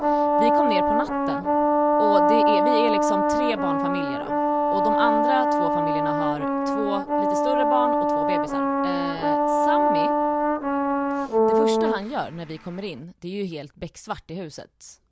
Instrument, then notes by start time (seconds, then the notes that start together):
trombone
0.00 D4
1.08 C#4
1.43 D4
3.54 C#4
4.25 D4
6.37 C#4
7.07 D4
8.47 C#4
9.21 D4
10.60 C#4
11.28 A3